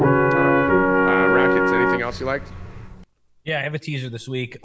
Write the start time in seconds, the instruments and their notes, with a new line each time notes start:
0.00 tuba C#3, trombone C#4, horn F#4, trumpet B4
0.32 horn F4
0.68 tuba F#3, horn F#4, trumpet A#4